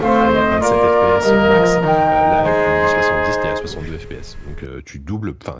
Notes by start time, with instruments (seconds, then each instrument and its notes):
0.00 double bass A3, trombone C4, oboe C5, flute F5
0.33 flute D#5
0.60 double bass A#3, trombone F4, oboe A#4, flute D5
1.21 double bass G3, trombone A#3, flute D#5
1.53 double bass F3
1.82 double bass D#3, trombone D#4, flute G5
2.44 double bass G#3, oboe G#4, flute C5